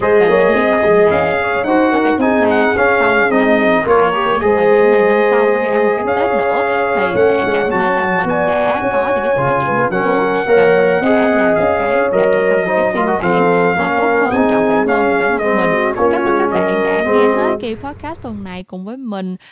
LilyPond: <<
  \new Staff \with { instrumentName = "trumpet" } { \time 4/4 \tempo 4 = 109 dis''2 f''4 fis''4 | gis''8 fis''8 f''4 dis''4 cis''4 | dis''2. f''4~ | f''4 fis''4 a''4 gis''4~ |
gis''2 fis''2~ | fis''4 f''4 dis''2 | f''2 gis''4 f''4 | dis''4 cis''4 dis''2 | }
  \new Staff \with { instrumentName = "horn" } { \time 4/4 c''8 cis''8 dis''4. cis''8 c''8 ais'8 | gis'2. ais'4 | c''2. cis''4~ | cis''2. d''4 |
cis''4. b'8 ais'4 cis''4 | dis''4. cis''4. c''8 ais'8 | a'4 ais'4 gis'2~ | gis'8 fis'8 f'4 ais'4 gis'8 fis'8 | }
  \new Staff \with { instrumentName = "trombone" } { \time 4/4 gis'2. fis'4 | dis'4 cis'4 dis'4 f'8 g'8 | gis'1~ | gis'4 cis'4 fis'2~ |
fis'4 f'4 cis'4 ais'4 | gis'2 ais'4 dis'8 f'16 fis'16 | c'4 cis'4 dis'4 cis'4 | c'4 cis'2 c'4 | }
  \new Staff \with { instrumentName = "tuba" } { \time 4/4 gis8 ais8 c'8 gis8 cis'4 dis'4 | c'4 cis'4 c'4 ais4 | gis2. cis'4~ | cis'4 a8 gis8 fis4 b4 |
cis'4 cis4 fis4 ais4 | c'4 cis'4 fis2 | f4 ais4 c'4 cis'4 | gis4 ais8 gis8 fis4 gis4 | }
>>